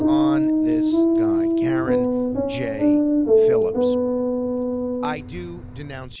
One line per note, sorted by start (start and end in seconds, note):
0.00 0.91 D#4
0.91 1.85 E4
1.86 2.33 B3
2.34 2.78 C#4
2.78 3.26 D4
3.26 3.73 A3
3.74 5.15 B3